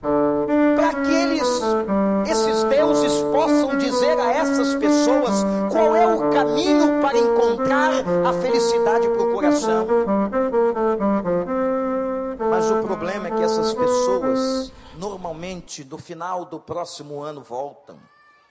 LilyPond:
\new Staff \with { instrumentName = "bassoon" } { \time 4/4 \tempo 4 = 131 d4 d'4 cis'4 b8 a8 | g4 a4 d4. d'8 | cis'8 b4 cis'4 d'4 g8~ | g8 a4 d4 d'4 ais8~ |
ais8 c'4 f4 ais4.~ | ais8 d'8 a8 ais8 g8 c'8 ais8 a8 | g8 f8 c'2 a4 | gis4 a4 b4 c'4 | }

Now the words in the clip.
para que eles, esses deuses, possam dizer a essas pessoas qual é o caminho para encontrar a felicidade para o coração. Mas o problema é que essas pessoas normalmente no final do próximo ano voltam,